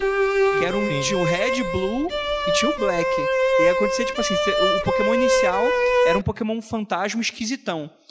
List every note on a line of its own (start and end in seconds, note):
0.00 0.69 G4
0.69 2.07 C5
2.09 2.77 D5
2.77 4.14 C5
4.14 4.83 D5
4.85 5.51 C5
5.51 6.20 B4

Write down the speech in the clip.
Sim, que era um, tinha o Red, Blue e tinha o Black. E acontecia, tipo assim, o Pokémon inicial era um Pokémon fantasma esquisitão.